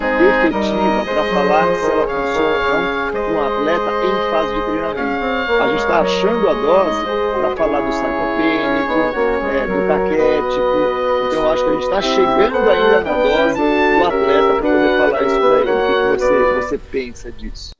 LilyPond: <<
  \new Staff \with { instrumentName = "oboe" } { \time 4/4 \tempo 4 = 115 gis'4 dis''2. | f''2 dis''2~ | dis''4. f''2 dis''8~ | dis''2~ dis''8 cis''4.~ |
cis''2.~ cis''8 dis''8~ | dis''2. e''4 | fis''4 g''4 a''4 e''4 | fis''4 e''4 fis''4 d''4 | }
  \new Staff \with { instrumentName = "flute" } { \time 4/4 dis'4 ais'4 c''2 | cis''2 c''2~ | c''4. cis''2~ cis''8~ | cis''4. c''4 gis'4.~ |
gis'4. fis'8 gis'8 ais'4 b'8~ | b'2. g'4 | c''4 b'4 a'4 ais'4 | b'4 ais'8 b'8 cis''4 b'4 | }
  \new Staff \with { instrumentName = "horn" } { \time 4/4 c'4 dis'4 gis'2~ | gis'1~ | gis'2~ gis'8 ais'4.~ | ais'8 gis'8 dis'8 gis'8 fis'8 e'4.~ |
e'4 dis'8 cis'4 fis'4.~ | fis'2. e'4 | a'4 d'8 e'8 fis'4 g'4 | fis'4 g'4 fis'2 | }
  \new Staff \with { instrumentName = "bassoon" } { \time 4/4 gis4 g4 gis8 fis8 f8 dis8 | cis8 dis8 cis4 gis2~ | gis4. cis'8 c'8 ais8 gis8 fis8~ | fis8 gis2 cis4.~ |
cis8 cis'8 b8 ais8 gis8 fis4 b8~ | b2. c'4 | b8 a8 b8 cis'8 d'4 cis'4 | d'4 cis'8 b8 ais4 b4 | }
>>